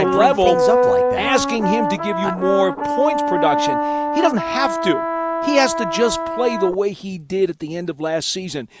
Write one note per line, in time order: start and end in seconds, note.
0.00 0.39 C#4
0.42 1.19 B3
1.19 1.59 C#4
1.60 1.97 D4
1.97 2.37 E4
2.38 2.77 C#4
2.79 4.35 D4
4.35 6.72 E4